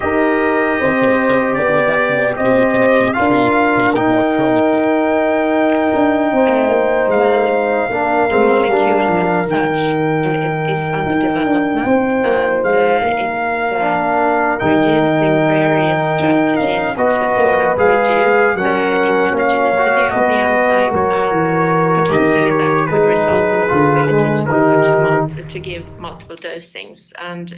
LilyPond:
<<
  \new Staff \with { instrumentName = "trumpet" } { \time 4/4 \tempo 4 = 76 dis''2 d''4 dis''4 | f''4 g''2.~ | g''4 f''2. | g''1 |
f''2~ f''8 g''4.~ | g''4 f''8 dis''4 f''4 fis''8~ | fis''8 f''4 dis''4 cis''4. | dis''8 cis''8 b'2 ais'4 | }
  \new Staff \with { instrumentName = "horn" } { \time 4/4 ais'4 c''4 d''4 c''4 | ais'1 | c''2 ais'2~ | ais'2. c''4~ |
c''8 ais'2.~ ais'8~ | ais'4. b'2 ais'8~ | ais'8 cis''4 b'4 ais'4.~ | ais'4 gis'2 g'4 | }
  \new Staff \with { instrumentName = "trombone" } { \time 4/4 g'1 | f'4 dis'2.~ | dis'2 d'8 c'8 d'4 | dis'1~ |
dis'4. d'4 dis'4.~ | dis'4. fis'4 gis'4 cis'8~ | cis'4 fis'2. | g'4 dis'4 f'8 gis8 dis'4 | }
  \new Staff \with { instrumentName = "tuba" } { \time 4/4 dis'4 c'4 b4 c'4 | d'4 dis'2~ dis'8 d'8 | c'8 ais8 gis4 ais8 gis8 g8 f8 | dis2 dis'8 d'8 c'8 ais8 |
gis8 ais2 dis4.~ | dis8 dis'8 cis'8 b8 ais8 gis4 fis8~ | fis8 ais4 b4 fis8 e4 | dis4 gis8 fis8 d4 dis4 | }
>>